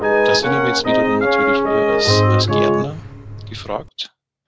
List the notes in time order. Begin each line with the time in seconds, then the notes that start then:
0.00 G#3 D#4 B4 G#5
0.41 A#3 C#4 A#4 F#5
0.83 C4 D#4 G#4 D#5
1.20 C#4 F5
1.64 G#3 D#5
1.87 A#4
2.04 G#2 C4 G#4
2.24 F#4
2.45 C#3 G#3 F4 C#5